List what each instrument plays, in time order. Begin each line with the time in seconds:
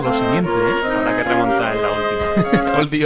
0.00 bassoon A3, clarinet C4, oboe C5, flute F5
0.19 flute D#5
0.42 bassoon A#3, clarinet F4, oboe A#4, flute C#5
0.81 bassoon C4, clarinet D#4, flute D#5
1.03 oboe G#4
1.23 bassoon C#4, clarinet F4, flute F5
1.44 clarinet G4, oboe A#4
1.61 bassoon G#3, oboe C5, flute D#5
1.67 clarinet G#4
2.43 bassoon C#4, oboe C#5, flute F5
2.64 oboe C5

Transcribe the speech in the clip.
lo siguiente, ¿eh? Habrá que remontar en la última. oldie,